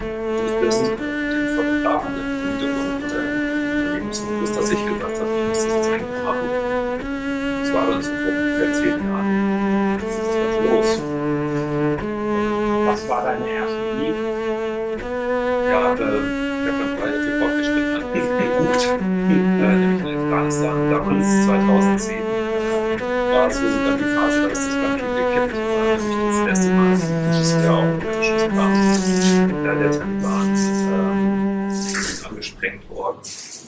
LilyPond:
\new Staff \with { instrumentName = "cello" } { \time 4/4 \tempo 4 = 60 a4 d'4 cis'4 d'4 | gis4 a4 b4 cis'4 | d'4 g4 a4 d4 | gis4 a2 b4 |
cis'4 d'4 b4 fis4 | d4 g4 a4 b8 cis'8 | d'8 cis'8 b8 a8 gis8 fis8 e4 | a8 g8 fis8 d8 g2 | }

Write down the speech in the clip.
wie du es bist, mhm. den Fotografen im Hintergrund oder daneben so groß, dass ich gesagt habe, ich muss das jetzt eigentlich mal tun. Das war dann so vor ungefähr zehn Jahren und dann ging das Ganze los. Und was war deine erste Gegend? Ja, äh, ich habe dann gleich für Fortgeschrittene gebucht, äh, nämlich in Afghanistan. Damals, 2010, mhm. äh, war so dann die Phase, da ist das ganz schön gekippt, weil nämlich das erste Mal die Bundeswehr auch unter Beschuss kam. Äh, der Taliban ähm, sind angesprengt worden.